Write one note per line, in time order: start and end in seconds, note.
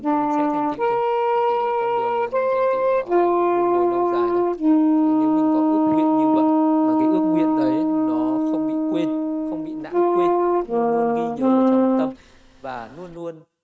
0.00 0.76 D4
0.77 2.29 A#4
2.31 3.03 C5
3.03 4.55 F4
4.55 9.87 D#4
9.87 10.63 F4
10.65 11.37 A#3
11.37 12.13 C4